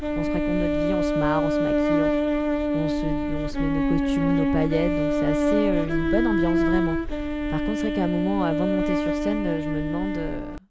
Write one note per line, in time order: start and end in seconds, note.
0.00 3.53 D4
3.53 4.70 C#4
4.70 5.88 D4
5.88 7.06 E4
7.09 10.58 D4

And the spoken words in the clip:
se raconte notre vie, on se marre, on se maquille se, on se met nos costumes, nos paillettes, donc c'est assez euh, une bonne ambiance vraiment. Par contre, c'est vrai qu'à un moment, avant de monter sur scène, euh, je me demande euh,